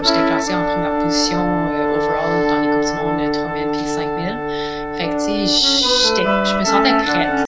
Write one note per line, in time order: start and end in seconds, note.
0.00 0.42 C#4
0.00 0.42 E4
0.00 5.79 A4
0.00 0.44 E5
0.42 6.63 D4
0.42 1.28 D4
0.42 6.23 F#5
1.29 4.99 D3
4.99 5.60 D4
5.60 5.81 C#4
5.81 6.01 B3
5.81 6.63 B4
6.01 6.22 A3
6.22 6.64 G3
6.22 7.05 E5
6.63 7.05 A3
6.63 7.05 C#4
6.63 7.45 A4
7.05 7.45 D3
7.05 7.25 D4
7.05 7.45 F#5
7.27 7.45 C#4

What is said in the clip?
J'étais classée en première position overall dans les Coupes du Monde 3000 puis 5000. Fait que, tu sais, je me sentais prête.